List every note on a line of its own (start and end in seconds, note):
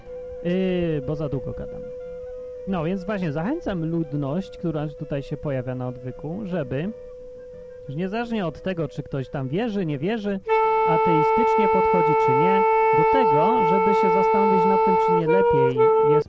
0.00 10.46 B4
10.46 15.22 A4
15.24 15.72 A#4
15.74 16.22 A4